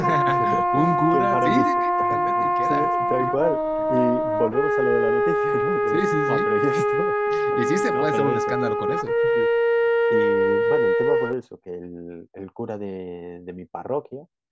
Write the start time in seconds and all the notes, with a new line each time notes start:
0.00 F4
3.38 D#4
4.52 G#4
9.06 A#4